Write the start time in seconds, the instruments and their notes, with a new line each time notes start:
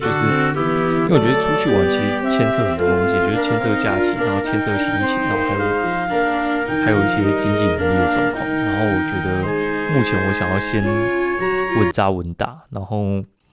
0.00 tuba D3, viola D4, trumpet F#4, clarinet A4
0.26 viola C4
0.54 tuba E3, viola B3, trumpet E4, clarinet G4
1.10 tuba F#3, viola A3, trumpet A4, clarinet D5
1.67 tuba G3, viola B3, trumpet G4
2.20 tuba C4, viola C4, clarinet E5
2.77 tuba A3, trumpet F4, clarinet F5
3.31 tuba A#3, viola D4, trumpet A#4
3.59 tuba C4, viola D#4
3.88 tuba D4, viola F4
4.17 tuba A#3, viola D4
4.44 tuba D#4, viola D#4, clarinet G5
4.71 tuba D4
4.99 tuba C4, trumpet C5
5.29 tuba A#3
5.56 tuba G#3, clarinet F5
5.82 tuba F3
6.09 tuba A#3, viola D4, trumpet A#4
6.65 tuba D#3, viola D#4, clarinet G5
6.94 tuba F3, clarinet F5
7.22 tuba G3, clarinet D#5
7.49 tuba G#3
7.77 tuba A#3, viola D4, clarinet F5
8.34 tuba D#4, viola D#4, clarinet G5
8.88 tuba D#3
9.42 tuba G#3, trumpet C5, clarinet G#5
10.81 tuba C#4, viola F4, trumpet C#5
11.39 tuba F#3, viola F#4, clarinet A#5
11.69 viola F4